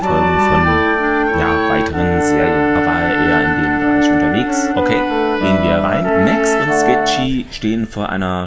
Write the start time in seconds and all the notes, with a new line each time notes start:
0.00 F#3 F#4 D5 A5
0.36 G3
0.64 A3 E4 G5
0.98 D4
1.26 E4 C#5
1.90 D3 D4 A4 F#5
3.80 D4
4.46 C#4
4.74 B3 B4
5.09 A3
5.38 G3 E5
6.00 A3 C#4 A4
6.64 D3 A3 F#5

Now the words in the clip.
Folgen von ja, weiteren Serien. Da war er eher in dem Bereich unterwegs. Okay, gehen wir rein. Max und Sketchy stehen vor einer